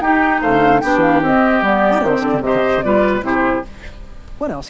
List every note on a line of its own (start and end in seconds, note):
0.00 0.40 D#4
0.00 0.83 D#4
0.00 0.41 G4
0.00 0.40 G5
0.41 0.81 A3
0.41 0.81 C5
0.41 0.79 F5
0.79 1.21 B3
0.79 1.23 D4
0.79 2.42 G4
0.79 0.99 G5
1.01 1.21 F5
1.21 1.61 C4
1.21 1.62 C4
1.21 1.65 D#5
1.61 2.01 G3
1.61 2.02 B3
1.61 2.04 D5
2.02 2.19 D#3
2.02 2.43 C4
2.02 2.22 C5
2.19 2.40 D3
2.19 2.42 D5
2.40 2.80 C3
2.40 2.83 G4
2.40 2.85 C5
2.40 2.82 D#5
2.82 3.21 G3
2.82 3.21 F4
2.82 3.25 B4
2.82 3.22 D5
3.21 3.62 C3
3.21 3.62 E4
3.21 3.65 G4
3.21 3.65 C5